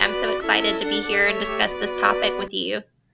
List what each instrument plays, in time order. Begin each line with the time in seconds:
0.00 cello B3, viola F#4, violin B4 D5
0.40 cello C#4, viola E4, violin A4 E5
0.81 viola D4, cello D4, violin F#5
1.01 viola A4, violin D5
1.22 cello A3, violin C#5 E5
1.45 viola G4
1.63 cello B3, viola F#4, violin B4 D5